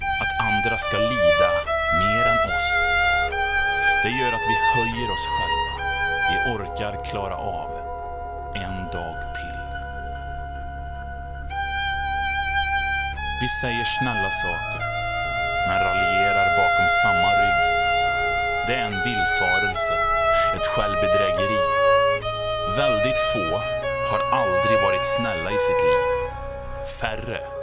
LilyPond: \new Staff \with { instrumentName = "violin" } { \time 4/4 \tempo 4 = 73 g''4 d''4 e''4 f''4 | g''4 a''4 ais''4 g''4 | f''1~ | f''2 g''2 |
gis''2 f''2~ | f''2. fis''4 | e''4 dis''4 cis''4 dis''4~ | dis''4 cis''2 b'4 | }